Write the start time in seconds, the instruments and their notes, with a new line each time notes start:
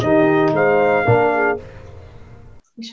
0.00 tuba D#3, trombone D#4, horn G4, trumpet D#5
0.52 tuba G#3, horn C5, trumpet F5
1.04 tuba A#3, trombone D4, horn A#4
1.34 horn G#4